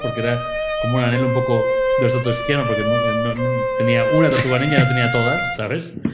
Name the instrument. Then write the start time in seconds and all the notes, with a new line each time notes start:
violin
0.00 D#5
1.13 C5
2.24 D5
3.37 C5
4.46 F5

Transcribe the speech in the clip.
porque era como un anhelo un poco dostotovskiano, porque no, no- no- tenía una tortuga niña, no tenía todas, ¿sabes?